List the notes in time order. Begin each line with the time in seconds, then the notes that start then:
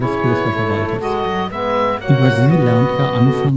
0.00 C#4 E4 G#4 C#5
0.24 B3
0.53 A3 A4
0.99 G#3 F#4 D#5
1.25 F#3
1.49 G#3 B3 B4 E5
1.99 A#3 F#4 C#5 F#5
2.49 B3 B4 D#5
2.98 B2
3.25 A4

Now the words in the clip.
des Klosterverwalters. Über sie lernt er Anfang